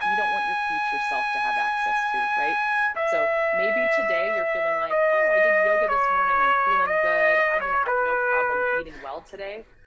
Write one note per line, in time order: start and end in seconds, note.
0.00 2.95 G#5
2.95 4.90 E5
4.90 5.88 D#5
5.88 6.86 C#5
6.86 7.60 D#5
7.60 7.85 C#5
7.86 8.85 B4